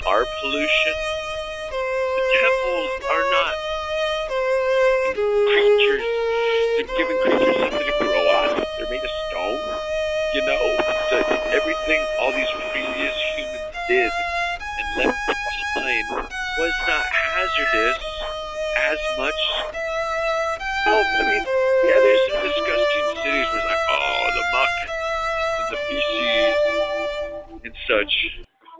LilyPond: \new Staff \with { instrumentName = "violin" } { \time 4/4 \tempo 4 = 70 dis''2 c''4. cis''8 | dis''4 c''4 gis'4 ais'4 | c''4 d''4 dis''2~ | dis''1 |
f''4 gis''2 fis''4 | e''4 dis''2 e''4 | g''4 c''4 d''4 e''4 | f''4 e''4 d''2 | }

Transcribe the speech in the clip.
our pollution, the temples are not creatures. They're giving creatures something to grow on. They're made of stone. You know, the, everything all these previous humans did and left behind was not hazardous as much. Well, I mean, yeah, there's some disgusting cities where it's like, oh, the muck and the feces and such.